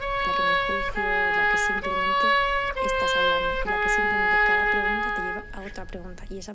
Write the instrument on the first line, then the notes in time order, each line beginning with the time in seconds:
oboe
0.00 C#5
0.95 G#4
1.82 C#5
2.75 C5
3.65 G#4